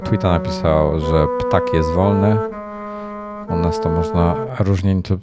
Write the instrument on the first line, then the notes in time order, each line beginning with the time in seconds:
bassoon
0.00 F#3
0.99 B3
1.99 A3
2.50 G#3
3.46 A3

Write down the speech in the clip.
Twitter napisał, że ptak jest wolny. U nas to można różnie